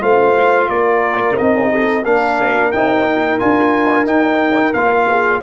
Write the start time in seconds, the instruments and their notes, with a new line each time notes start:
0.00 tuba A3, trombone F4, horn C5, trumpet F5
0.68 tuba A#3, horn A#4, trumpet D5
1.35 tuba C4, trombone D#4, trumpet D#5
1.71 horn A4
2.03 tuba A#3, trombone D4, horn A#4, trumpet F5
2.71 tuba D#4, trombone D#4, trumpet G5
3.38 tuba D4, trombone F4, trumpet G#5
4.05 trombone D#4, tuba D#4, trumpet G5
4.73 tuba A#3, trombone F4, trumpet F5
5.08 horn G#4